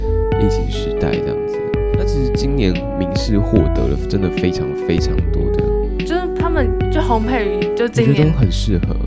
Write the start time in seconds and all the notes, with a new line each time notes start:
0.00 A4
0.69 G#4
2.64 C#4
3.26 E4
3.92 F#4
5.25 G#4
5.88 F#4
7.20 G#4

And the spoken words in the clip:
疫情时代这样子。那其实今年明世获得了真的非常非常多的，就是他们就洪佩瑜就今年都很适合。